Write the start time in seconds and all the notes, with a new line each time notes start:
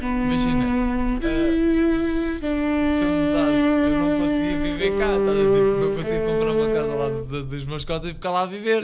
0.00 B3
1.21 E4
2.41 D4
4.79 G3
6.03 A3